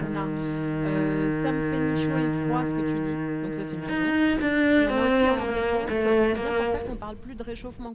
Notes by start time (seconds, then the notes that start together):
0.00 D#3
3.89 D#4
4.41 D4
4.89 C4
5.38 A#3
5.89 A3
6.35 A#3